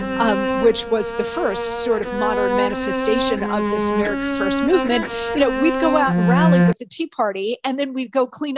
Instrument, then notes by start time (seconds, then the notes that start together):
cello
0.00 C4
0.68 A#3
2.03 B3
2.70 C4
3.38 G#3
4.07 C#4
4.70 C4
4.88 E4
5.06 A#3
5.38 C4
6.07 F3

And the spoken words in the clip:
um, which was the first sort of modern manifestation of this America First movement, you know, we'd go out and rally with the Tea Party and then we'd go clean